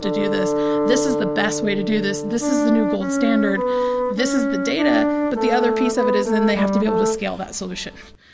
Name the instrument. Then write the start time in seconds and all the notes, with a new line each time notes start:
bassoon
0.00 D3
2.39 D4
2.98 C#4
3.54 B3
4.16 C#4
4.76 D4
5.34 A3
5.94 B3
6.24 A3
6.55 G3
6.84 A3